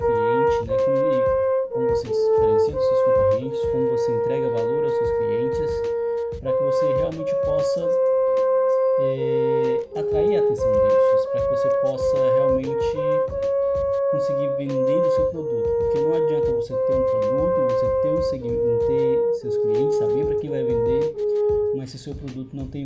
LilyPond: \new Staff \with { instrumentName = "horn" } { \time 4/4 \tempo 4 = 88 ais'4 c''4. ais'8 a'4 | c''4 ais'2.~ | ais'4. c''4 cis''4 c''8~ | c''4. ais'4 gis'4 c''8~ |
c''8 cis''4 c''4 ais'8 c''8 cis''8~ | cis''4. c''4 ais'4.~ | ais'8 c''2~ c''8 ais'4~ | ais'8 gis'4. ais'4 gis'4 | }